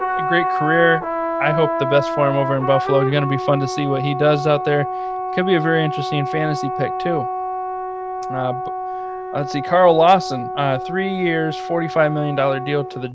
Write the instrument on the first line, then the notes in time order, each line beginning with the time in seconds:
trombone
0.00 F#4
1.01 E4
2.60 F#4
2.85 G4
3.13 F#4